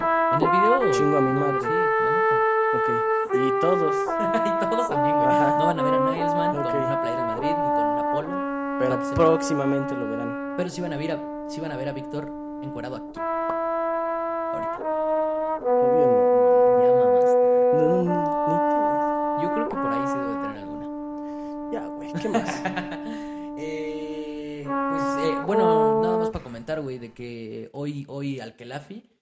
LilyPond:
\new Staff \with { instrumentName = "trombone" } { \time 4/4 \tempo 4 = 73 e'8 f'8 g'4 a'2 | g'4 e'4 d'4 c'8 d'8 | e'4 d'4 cis'2~ | cis'4 d'2. |
e'2 dis'4 b4~ | b2 d'2 | cis'4 d'2.~ | d'2 cis'4 a4 | }